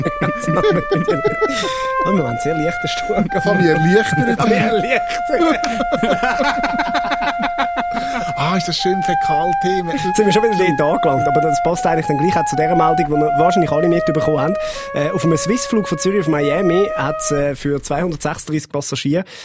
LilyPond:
\new Staff \with { instrumentName = "flute" } { \time 4/4 \tempo 4 = 110 d''2 e''4 c''4 | f''2 g''2 | f''1~ | f''1 |
g''2 gis''2 | f''4. fis''8 gis''4 fis''4 | f''4 dis''2 cis''4~ | cis''2 dis''2 | }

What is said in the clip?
ganz nachher. Ja, wir haben einen sehr leichten Stuhlgang. Ich habe mich erleichtert. Ja, wir erleichtert. Ah, ist das schön Fäkalthema. Jetzt sind wir schon wieder dort angelangt, aber das passt eigentlich dann gleich auch zu dieser Meldung, die wahrscheinlich alle mitbekommen haben. Äh, auf einem Swissflug von Zürich auf Miami hat es äh, für 236 Passagiere